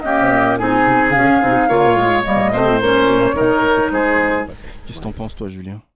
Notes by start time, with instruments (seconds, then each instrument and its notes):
0.00 clarinet A#3, bassoon C#4, oboe G4, flute D#5
0.57 bassoon C4, clarinet D#4, oboe G#4, flute G#5
1.11 clarinet C#4, bassoon C#4, flute F5
1.41 bassoon C4, clarinet D#4
1.67 bassoon A#3, clarinet F4, oboe C#5
1.95 bassoon G#3
2.23 bassoon G3, clarinet A#3, flute D#5
2.52 bassoon A3, clarinet C4, oboe C5
2.80 bassoon A#3, clarinet C#4, flute C#5
3.33 bassoon D#3, clarinet D#4, oboe A#4
3.91 bassoon G#3, oboe G#4, flute C5